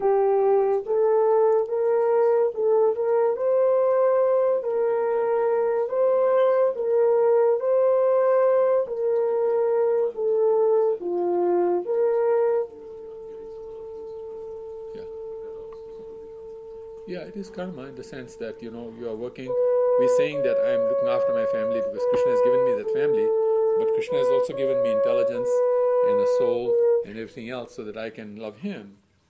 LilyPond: \new Staff \with { instrumentName = "horn" } { \time 4/4 \tempo 4 = 71 g'4 a'4 ais'4 a'8 ais'8 | c''4. ais'4. c''4 | ais'4 c''4. ais'4. | a'4 f'4 ais'4 a'4~ |
a'1~ | a'2. b'4 | cis''2 b'4 a'4~ | a'8 b'8 cis''4 b'4. ais'8 | }